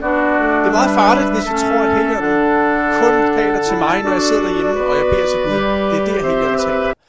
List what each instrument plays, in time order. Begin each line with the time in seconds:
0.00 bassoon B3, clarinet D4, oboe F#4, flute D5
0.37 bassoon A3
0.70 bassoon G3, oboe B4, flute E5
1.44 bassoon A3, clarinet C#4, oboe A4
2.17 bassoon D3, clarinet D4, flute F#5
3.65 clarinet E4
4.02 bassoon D4, clarinet F#4, flute D5
4.74 bassoon B3, oboe B4
5.48 bassoon G3, clarinet G4
6.21 bassoon C4, oboe C5, flute E5
6.57 oboe B4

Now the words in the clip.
Det er meget farligt, hvis vi tror, at Helligånden kun taler til mig, når jeg sidder derhjemme, og jeg beder til Gud. Det er der, Helligånden taler.